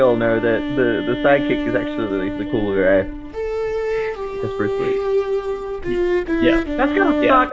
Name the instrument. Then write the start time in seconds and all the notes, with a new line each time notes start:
viola
0.00 D4
3.33 A4
4.14 G4
5.83 F4
6.27 E4
6.65 D4